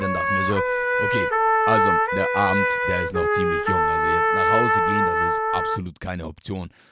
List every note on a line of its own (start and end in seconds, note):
0.00 0.52 C#5
0.55 1.30 B4
1.30 2.07 A4
2.07 3.11 B4
3.14 3.65 G#4
3.65 5.81 A4